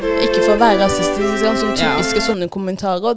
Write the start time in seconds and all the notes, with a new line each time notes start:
0.00 A3 E4 A4 C5
0.30 F4
0.57 B3 E4 G4 D5
0.89 D4
1.19 C4 E5
1.77 A3 A4 F5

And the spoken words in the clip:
Ikke for å være rasistisk, sånn typiske Ja. sånne kommentarer.